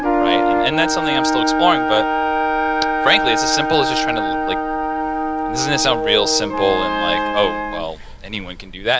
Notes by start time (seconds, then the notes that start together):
0.00 D4 F4 A#4 F5
0.67 D#4 G5
5.84 D#3
6.48 G#3 C5 G#5